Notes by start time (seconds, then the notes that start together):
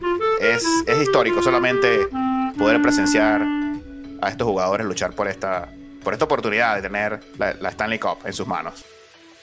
0.01 F4
0.19 A4
0.41 A#4
0.61 E4
0.86 A4
1.04 G4
1.25 F4
1.67 G4
2.10 C4
2.55 D4
3.81 C#4